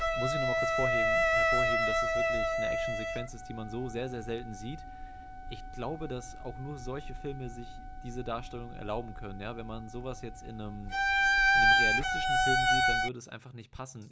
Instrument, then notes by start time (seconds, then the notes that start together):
violin
0.00 E5
3.27 F#5
10.91 G5
12.02 F#5